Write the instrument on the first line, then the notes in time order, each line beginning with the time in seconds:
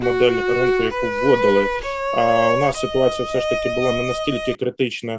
violin
0.02 F#4
0.90 B4
1.82 C#5
2.74 D#5